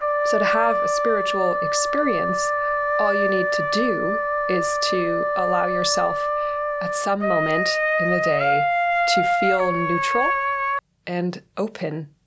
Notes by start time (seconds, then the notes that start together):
0.00 D5
7.20 D#5
8.39 F5
9.59 C#5